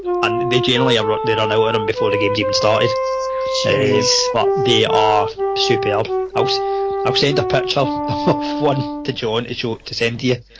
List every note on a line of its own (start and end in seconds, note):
0.00 0.72 F4
0.72 0.96 A#4
0.96 1.92 A4
1.93 2.39 B4
2.39 3.84 C5
3.89 4.36 B4
4.36 4.83 G4
4.83 5.32 A4
5.32 6.03 G4
6.03 6.27 F#4
6.30 7.25 G4
7.25 7.74 F#4
7.76 9.21 D4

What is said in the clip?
and they generally are, they run out of them before the game's even started. Um, but they are superb. I'll I'll send a picture of one to John to show to send to you,